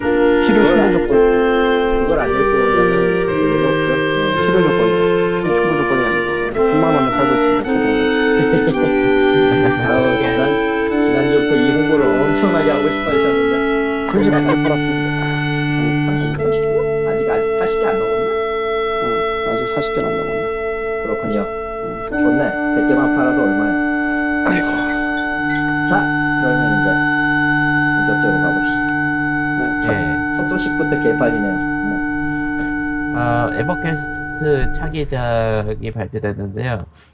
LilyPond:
<<
  \new Staff \with { instrumentName = "oboe" } { \time 4/4 \tempo 4 = 55 ais'4 c''4 d''4 c''4~ | c''4 d''4 e''4 fis''4 | g''2 fis''4 e''4~ | e''4 fis''2 e''4~ |
e''1~ | e''16 fis''2.~ fis''8.~ | fis''1~ | fis''1 | }
  \new Staff \with { instrumentName = "viola" } { \time 4/4 f'2 ais'2 | a'4 ais'4 c''8 ais'8 a'4 | g'4 a'2 b'4 | a'1~ |
a'1~ | a'1~ | a'1~ | a'1 | }
  \new Staff \with { instrumentName = "clarinet" } { \time 4/4 d'4 c'4 g'2 | f'2 c'8 d'8 dis'4 | d'4 e'4. d'4. | cis'4 d'2 cis'4~ |
cis'1~ | cis'16 d'2.~ d'8.~ | d'1~ | d'1 | }
  \new Staff \with { instrumentName = "tuba" } { \time 4/4 ais4 a4 g8 f8 dis4 | f4 ais4 a8 ais8 c'4 | b4 cis'4 d'4 g4 | a4 d2 a4~ |
a1~ | a16 d'2. d8.~ | d1~ | d1 | }
>>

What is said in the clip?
그, 필요 충분 안 조건 읽- 그걸 안 읽고 오면은 의미가 없죠. 예. 필요 조건이에요. 필요 충분 조건이 아니고 예, 3만 원에 팔고 있습니다. 체리얼에서. 아우, 지난, 지난주부터 이 홍보를 엄청나게 하고 싶어 하셨는데. 39개 팔았습니다. 아니, 30, 아니 30%? 아직, 아직 40개 안 넘었나? 응, 아직 40개는 안 남았네. 그렇군요. 음. 좋네. 100개만 팔아도 얼마야. 아이고. 자, 그러면 이제 본격적으로 가봅시다. 네. 첫, 예. 첫 소식부터 개판이네요. 예. 어, EverQuest 차기작이 발표됐는데요.